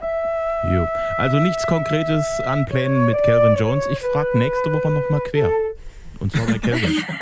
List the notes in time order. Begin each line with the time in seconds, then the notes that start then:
0.00 E5
2.69 C#5
3.13 D5
3.55 C#5
4.01 B4
5.32 A4